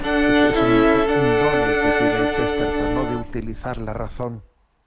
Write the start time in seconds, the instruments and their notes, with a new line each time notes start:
0.00 cello D4, viola D4, violin A4 F#5
0.53 cello C#4, viola E4, violin E5
1.07 cello D4, viola D4, violin F#5